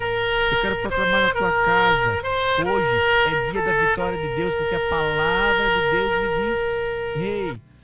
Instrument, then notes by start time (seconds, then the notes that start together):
oboe
0.00 A#4
0.90 C5
1.34 A#4
2.23 C5
2.65 A#4
3.54 A4
3.98 A#4